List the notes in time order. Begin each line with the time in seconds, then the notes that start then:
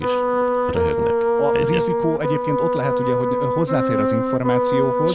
0.00 B3
0.74 A#3
2.21 B3
3.66 C4
4.42 B3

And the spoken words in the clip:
is röhögnek. A egyet. rizikó egyébként ott lehet, ugye, hogy hozzáfér az információhoz.